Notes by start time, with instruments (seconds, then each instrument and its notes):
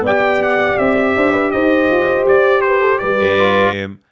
0.00 tuba B3, trombone G4, horn D5, trumpet G5
0.42 trumpet F#5
0.77 tuba C4, trumpet E5
1.16 tuba D4, horn C5
1.32 horn B4
1.51 tuba D#4, horn C5, trumpet D#5
1.90 tuba F4
2.23 tuba G4, trumpet D5
2.61 horn B4, trumpet C5
2.80 horn A4
2.98 tuba G3, horn B4, trumpet D5
3.38 trombone F4